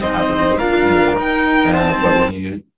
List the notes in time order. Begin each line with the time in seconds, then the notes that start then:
0.00 C4 D#4 C5 D#5
0.57 D4 F4 A#4 F5
1.17 D#4 G5
1.72 C4 C5 A5